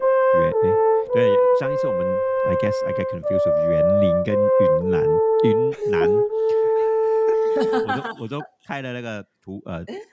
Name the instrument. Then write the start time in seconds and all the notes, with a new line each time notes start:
horn
0.00 C5
0.51 A4
1.09 B4
1.61 C5
3.22 D5
4.28 C5
4.80 A4
5.78 G#4
6.28 A4